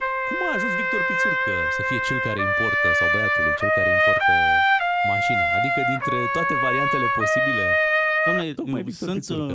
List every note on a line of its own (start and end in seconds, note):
0.01 2.38 C5
2.38 3.58 D5
3.59 4.19 D#5
4.20 4.80 G5
4.80 6.00 F5
6.01 7.20 C#5
7.20 8.40 D#5